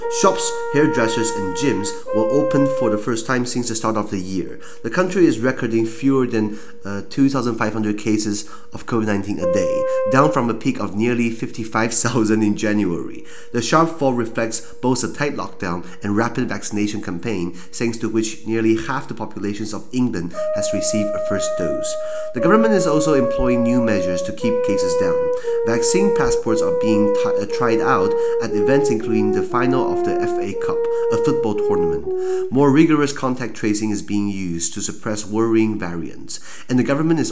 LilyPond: \new Staff \with { instrumentName = "horn" } { \time 4/4 \tempo 4 = 59 ais'2 c''4 ais'4~ | ais'1~ | ais'4~ ais'16 c''4 ais'4.~ ais'16~ | ais'1~ |
ais'1 | dis''2 cis''2 | b'4 ais'4 b'4 ais'4 | gis'8 fis'8 f'4 ais'4 gis'8 fis'8 | }